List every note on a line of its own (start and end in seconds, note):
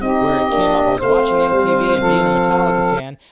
0.00 0.49 C4
0.00 0.50 D#4
0.00 0.97 G4
0.00 1.00 D#5
0.49 0.99 A#3
0.49 1.00 D4
0.97 1.51 A3
0.97 1.97 C5
0.97 3.00 F5
1.04 3.00 C4
1.51 2.00 G3
2.00 3.00 F3
2.00 3.00 A4